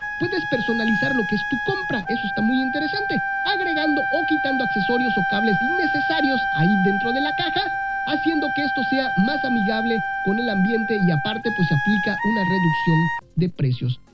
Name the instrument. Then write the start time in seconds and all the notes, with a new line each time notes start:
clarinet
0.00 G#5
2.04 G5
11.42 G#5
12.18 A#5